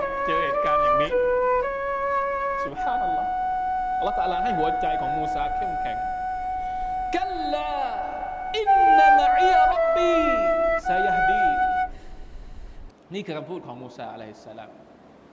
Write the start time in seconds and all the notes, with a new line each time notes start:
0.00 C#5
0.53 D5
1.09 B4
1.62 C#5
2.69 F#5
8.65 G5
9.19 F#5
9.73 E5
10.83 F#5